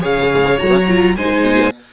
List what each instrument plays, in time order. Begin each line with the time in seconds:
0.00 cello C#3, viola G#4, violin C#5 F5
0.57 cello F#3, viola F#4, violin A#5
0.88 viola F4
1.16 cello G#3, viola D#4, violin C5 G#5